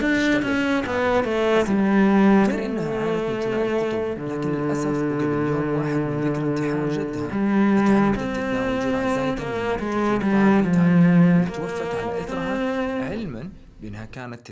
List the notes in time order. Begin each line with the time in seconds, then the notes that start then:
0.00 D4
0.42 C#4
0.86 B3
1.23 A3
1.66 G3
2.50 A3
4.16 D3
7.31 G3
8.15 C4
9.37 A#3
9.79 G#3
10.22 G3
10.63 F3
11.47 A#3
12.27 C4